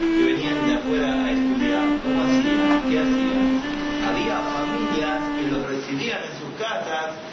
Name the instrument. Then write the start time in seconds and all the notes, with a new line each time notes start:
viola
0.00 E4
0.41 D4
0.81 C4
1.59 D4
2.03 C4
2.43 D4
2.80 C4
3.61 D4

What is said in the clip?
que venían de afuera a estudiar? ¿Cómo hacían? ¿Qué hacían? Había familias que los recibían en sus casas,